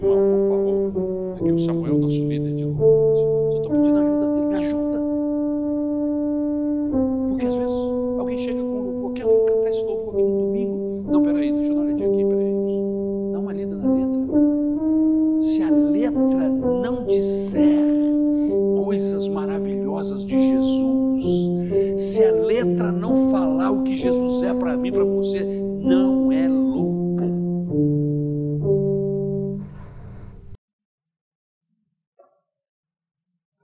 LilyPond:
\new Staff \with { instrumentName = "tuba" } { \time 4/4 \tempo 4 = 65 g4 fis8 e8 d4 a4 | d'2.~ d'8 c'8 | b2 a4 g4 | d'4 g2 c'8 d'8 |
dis'4 d'8 c'8 b8 g8 d'4 | g2 c'4 f8 g8 | a8 f8 c'4 b4 g4 | c'4 f4 d4 g4 | }